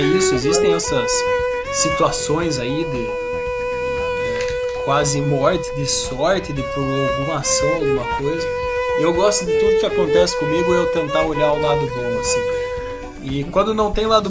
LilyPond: \new Staff \with { instrumentName = "violin" } { \time 4/4 \tempo 4 = 146 fis'4 gis'4 b'2 | cis''4 b'2.~ | b'1~ | b'1 |
cis''2 c''4 gis'8 ais'8 | b'2. a'4 | gis'8 a'8 b'2 cis''8 b'8 | ais'4 b'2. | }